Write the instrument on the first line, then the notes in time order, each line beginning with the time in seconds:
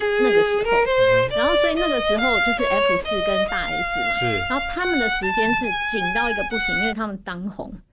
violin
0.00 G#4
0.64 A#4
0.85 C5
1.30 D5
1.76 D#5
2.18 F5
2.58 C#5
3.04 D#5
3.48 F5
4.79 F#5
5.22 A5
5.63 G#5
6.50 F#5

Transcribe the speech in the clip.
那个时候，然后所以那个时候就是 F 四跟大 S 嘛，是，然后他们的时间是紧到一个不行，因为他们当红，